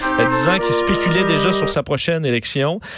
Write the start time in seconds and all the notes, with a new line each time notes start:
0.00 C4 D#4 G4 C5
0.30 A4
0.56 A#3 F4 A#4 D5
0.89 G#3
1.14 G3 G4 D#5